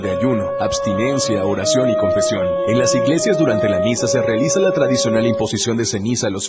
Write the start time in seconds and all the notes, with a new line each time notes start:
0.00 C#5
1.60 D#5
2.35 C#5
3.16 D#5
3.96 C#5